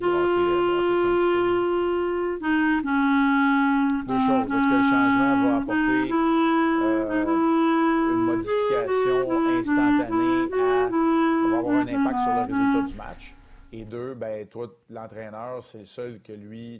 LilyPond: \new Staff \with { instrumentName = "clarinet" } { \time 4/4 \tempo 4 = 149 f'1~ | f'2 dis'4 cis'4~ | cis'2 c'4 cis'4~ | cis'2 dis'4 e'4~ |
e'4. dis'8 e'2~ | e'4 gis'4 fis'4 e'4 | d'4 e'4 fis'4 e'4~ | e'4 d'8 cis'8 b4 cis'4 | }